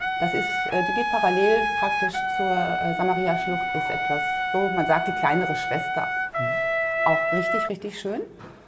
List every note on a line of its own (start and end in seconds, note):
0.00 0.70 F#5
0.70 2.10 G#5
2.13 6.32 F#5
6.33 7.69 E5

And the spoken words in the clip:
Das ist, äh, die geht parallel praktisch zur äh, Samaria-Schlucht, ist etwas so, man sagt die kleinere Schwester. Mhm. auch richtig, richtig schön.